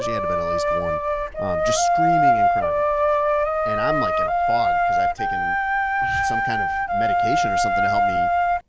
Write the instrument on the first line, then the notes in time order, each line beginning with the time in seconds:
flute
0.00 D5
1.34 D#5
1.76 F5
2.61 D5
3.44 D#5
4.27 F5
5.17 G5
6.87 F5